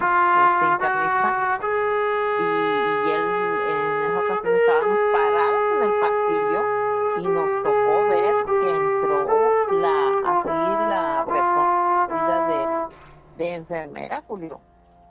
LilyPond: \new Staff \with { instrumentName = "trombone" } { \time 4/4 \tempo 4 = 149 f'2 fis'2 | gis'1~ | gis'2. ais'4 | gis'1~ |
gis'2 g'4 gis'4~ | gis'4 g'2 a'4 | g'4. f'8 e'2 | f'2 e'2 | }